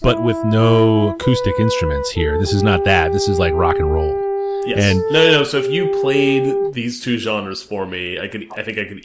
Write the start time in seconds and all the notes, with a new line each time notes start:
0.02 E4
1.20 B4
2.15 A4
2.45 G4
4.87 A4
5.52 G4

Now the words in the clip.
But with no acoustic instruments here. This is not that. This is like rock and roll. Yes. And- no, no, no. So if you played these two genres for me, I could, I think I could